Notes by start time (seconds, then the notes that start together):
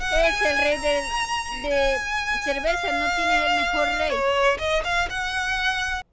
0.00 F#5
0.22 G#5
0.71 A#5
1.70 G#5
2.66 F5
4.09 C#5
4.58 D#5
4.84 F5
5.10 F#5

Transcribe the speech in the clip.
es el rey de, de cerveza, no tienes el mejor rey.